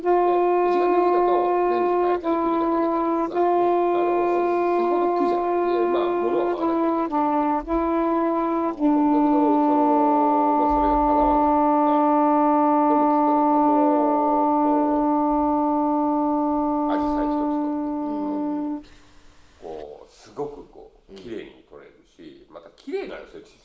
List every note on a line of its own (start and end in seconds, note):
0.00 2.18 F4
2.19 3.28 E4
3.29 6.55 F4
6.55 7.08 E4
7.08 7.62 D4
7.64 8.73 E4
8.74 18.83 D4